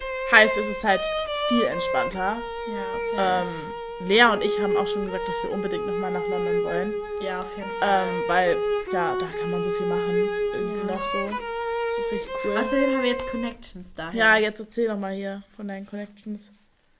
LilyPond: \new Staff \with { instrumentName = "violin" } { \time 4/4 \tempo 4 = 142 c''2 dis''4 d''4 | c''4 ais'2.~ | ais'2 gis'2 | ais'4 gis'2.~ |
gis'2 ais'2 | gis'4 fis'4 gis'2~ | gis'2 cis''8. b'16 ais'4~ | ais'4 c''2. | }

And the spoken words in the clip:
Heißt, es ist halt viel entspannter. Ja, safe. Ähm, Lea und ich haben auch schon gesagt, dass wir unbedingt nochmal nach London wollen. ja, auf jeden Fall. Ähm, weil ja, da kann man so viel machen. Irgendwie Ja. noch so. Das ist richtig cool. Außerdem haben wir jetzt Connections daher. ja, jetzt erzähl doch mal hier von deinen Connections.